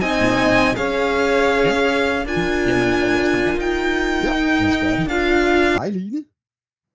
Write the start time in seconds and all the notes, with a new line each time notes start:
0.00 C4 D#4 D#5 G#5
0.73 C#4 G#4 C#5 F5
2.25 D4 F4 A#4 G#5
3.58 D#4 G5
4.32 D#4
5.06 D4 F4 F5